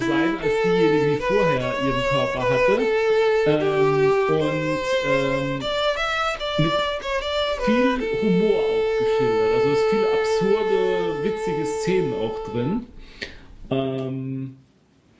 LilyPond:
\new Staff \with { instrumentName = "violin" } { \time 4/4 \tempo 4 = 150 e'4 a'2 b'4 | cis''2 b'4 a'4~ | a'4 g'2 c''4~ | c''2 d''4 e''4 |
d''4. cis''8 d''4 b'4 | a'1~ | a'1~ | a'1 | }